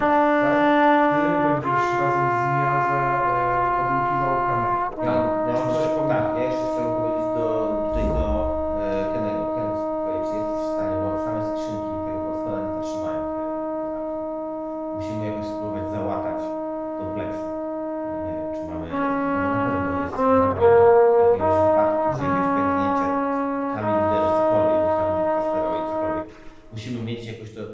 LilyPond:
\new Staff \with { instrumentName = "trombone" } { \time 4/4 \tempo 4 = 73 d'2 f'2~ | f'2 dis'2~ | dis'1~ | dis'1~ |
dis'1~ | dis'2. cis'4~ | cis'8 c'8 ais4 dis'4 cis'4~ | cis'4 dis'2. | }